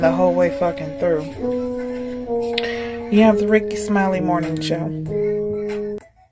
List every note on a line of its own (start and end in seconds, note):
0.00 0.43 C4
0.43 1.35 C#4
1.40 2.27 B3
2.27 3.19 A#3
3.24 4.14 G#3
4.14 5.06 D#3
5.08 5.98 G#3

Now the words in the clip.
the whole way fucking through you have the Rickey Smiley morning show